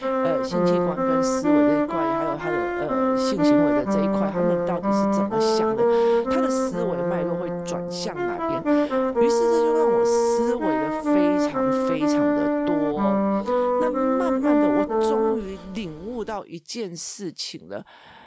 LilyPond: \new Staff \with { instrumentName = "bassoon" } { \time 4/4 \tempo 4 = 125 c'4 f4 c'4 d'4 | e'4 f'4 c'4 d'4 | g4 f4 g4 a4 | ais4 c'4 f2~ |
f4 f'8 e'8 d'8 c'8 ais4~ | ais2 dis'4 d'4 | c'4 d'2 g4 | b4 c'4 d'4 a4 | }